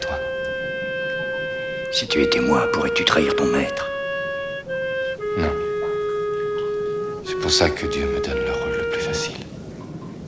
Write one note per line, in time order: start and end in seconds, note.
0.00 2.07 C5
2.07 3.10 A#4
3.10 3.61 G#4
3.61 4.65 C#5
4.66 5.17 C5
5.17 7.23 G#4
7.23 7.75 F#4
7.77 8.27 G#4
8.27 9.30 A#4